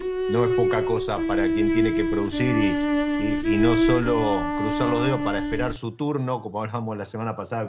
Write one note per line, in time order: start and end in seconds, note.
0.00 1.14 F#4
1.16 2.31 E4
2.31 3.44 D4
3.44 4.01 E4
4.04 5.76 D4